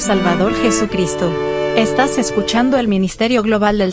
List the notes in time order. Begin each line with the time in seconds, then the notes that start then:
0.00 G3 B3 D5 F#5
0.43 A3 E4 C#5 E5
0.87 D3 F#4 A4 D5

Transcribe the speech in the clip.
Salvador Jesucristo. Estás escuchando el Ministerio Global del